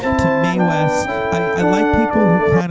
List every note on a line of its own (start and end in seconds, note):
0.00 0.52 C4
0.00 0.56 E4
0.00 0.52 C5
0.00 0.54 A5
0.52 1.04 B3
0.52 1.06 D4
0.52 1.07 B4
0.52 1.59 G5
1.05 1.57 C#4
1.05 1.58 E4
1.05 2.12 A4
1.59 2.12 D4
1.59 2.50 D4
1.59 2.10 F#5
2.10 2.38 B3
2.10 2.37 G#4
2.10 2.61 D5
2.37 2.61 A3
2.37 2.61 A4
2.50 2.61 C#4